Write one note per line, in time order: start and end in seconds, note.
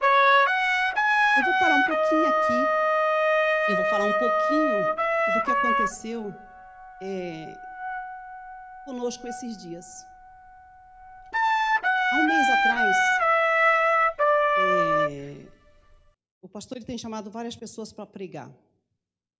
0.01 0.46 C#5
0.46 0.93 F#5
0.95 1.42 G#5
1.42 1.89 F#5
1.90 4.97 D#5
4.97 5.44 E5
5.45 5.90 C#5
5.90 11.32 F#5
11.32 11.80 A5
11.82 12.27 F#5
12.27 12.75 G5
12.75 13.19 F#5
13.19 14.14 E5
14.18 15.12 D5